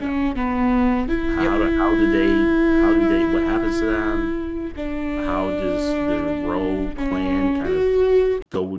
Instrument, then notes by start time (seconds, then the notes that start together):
viola
0.00 C#4
0.35 B3
1.08 E4
4.76 D4
6.96 C#4
7.65 F#4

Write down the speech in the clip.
them? How yep. do how do they? How do they? What happens to them? How does the Ro clan kind of go